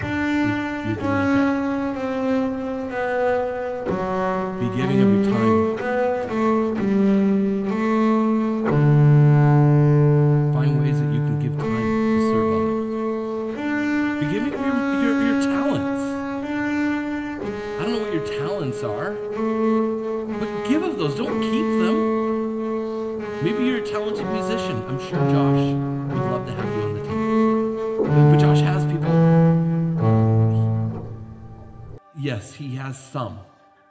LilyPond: \new Staff \with { instrumentName = "double bass" } { \time 4/4 \tempo 4 = 62 d'4 cis'4 c'4 b4 | fis4 g8 a8 b8 a8 g4 | a4 d2. | a2 d'4 cis'4~ |
cis'4 d'4 gis2 | a4 gis4 a2 | gis4 fis4 cis4 fis8 gis8 | a4 d4 e4 a,4 | }